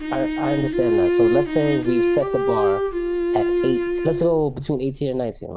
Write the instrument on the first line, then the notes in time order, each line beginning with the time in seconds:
viola
0.00 D#4
0.72 F4
1.46 D#4
1.84 F4
2.20 G4
2.91 F4